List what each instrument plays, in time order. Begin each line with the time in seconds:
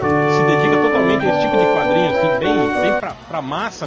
0.00 tuba D3, trombone F#4, horn A4, trumpet D5
0.62 tuba D4
0.91 tuba C4, trombone E4
1.19 tuba B3, trombone D4, horn D5, trumpet G5
1.51 tuba A3, horn C5
1.82 tuba B3, horn B4
2.10 tuba C#4, trombone E4
2.42 tuba D4, trombone F#4, horn A4, trumpet F#5
2.73 tuba B3, horn D5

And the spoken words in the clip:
que se dedica totalmente a esse tipo de quadrinho, assim, bem, bem pra, pra massa